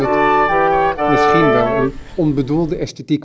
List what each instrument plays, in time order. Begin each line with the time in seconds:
0.00 bassoon D3, clarinet F#4, oboe D5, flute A5
0.47 bassoon E3, clarinet G4, flute G5
0.70 oboe C#5
0.95 bassoon D3, clarinet A4, oboe D5, flute F#5
1.39 bassoon A3, flute E5
1.64 oboe C#5
1.77 clarinet G4